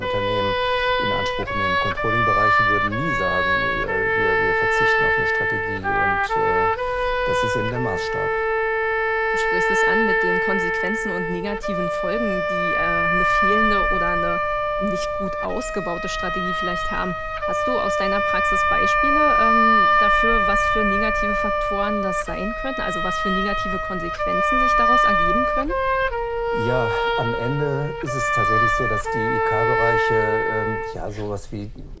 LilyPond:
\new Staff \with { instrumentName = "oboe" } { \time 4/4 \tempo 4 = 62 b'4. cis''8 d''4 cis''4 | a'2 g'8 a'8 b'4 | a'1 | d''1 |
dis''2 d''2~ | d''2. dis''4~ | dis''4 d''4. c''8 ais'4~ | ais'4 d''4 a'2 | }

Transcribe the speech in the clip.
Unternehmen in Anspruch nehmen. Controlling-Bereiche würden nie sagen, äh, wir, wir verzichten auf eine Strategie. Und äh, das ist eben der Maßstab. Du sprichst es an mit den Konsequenzen und negativen Folgen, die äh, eine fehlende oder eine nicht gut ausgebaute Strategie vielleicht haben. Hast du aus deiner Praxis Beispiele ähm, dafür, was für negative Faktoren das sein könnten? Also was für negative Konsequenzen sich daraus ergeben können? Ja, am Ende ist es tatsächlich so, dass die IK-Bereiche ähm, ja sowas wie